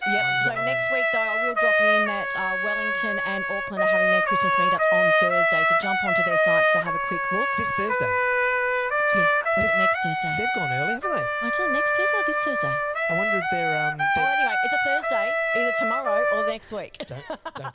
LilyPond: \new Staff \with { instrumentName = "trumpet" } { \time 4/4 \tempo 4 = 116 fis''4 e''2 dis''4 | cis''2.~ cis''16 dis''8.~ | dis''16 cis''4 dis''4 e''4 fis''8 e''16~ | e''16 dis''4 cis''2 b'8.~ |
b'4~ b'16 d''4 e''4 fis''8.~ | fis''4~ fis''16 d''2~ d''8.~ | d''4 e''4 fis''4 g''4 | fis''4 e''2 d''4 | }